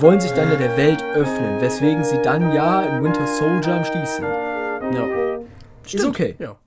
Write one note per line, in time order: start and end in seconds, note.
0.00 1.21 C#4
0.00 0.32 C#4
0.00 0.60 G#4
0.00 0.60 F5
0.32 0.58 C4
0.58 1.18 A#3
0.58 1.22 A#4
0.58 1.20 G5
1.20 1.80 C4
1.20 1.80 D#4
1.20 1.79 G#4
1.20 2.40 G#5
1.79 2.40 A#3
1.79 2.40 D4
1.79 4.50 A#4
2.40 3.01 D#4
2.40 3.02 D#4
2.40 3.00 G5
3.03 3.60 D4
3.03 3.63 F4
3.03 3.62 G#5
3.60 4.21 D#4
3.60 4.21 G5
4.21 4.81 A#3
4.21 4.81 D4
4.21 4.80 F5
4.52 4.81 G#4
4.80 5.11 C4
4.80 5.10 D#4
4.80 5.41 G4
4.80 5.40 D#5
5.10 5.44 A#3
5.10 5.40 G4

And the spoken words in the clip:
wollen sich dann ja der Welt öffnen, weswegen sie dann ja in Winter Soldier am Stieß sind. Ja. Ist okay. Ja,